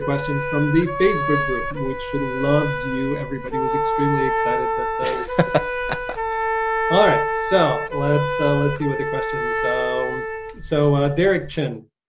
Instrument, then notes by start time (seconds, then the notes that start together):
oboe
0.00 B4
0.85 C#5
1.74 B4
3.51 A4
5.27 B4
6.15 A4
7.90 B4
8.80 A4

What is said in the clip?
questions from the Facebook group, which loves you. Everybody was extremely excited that uh, All right, so let's uh, let's see what the questions. Um, so uh, Derek Chin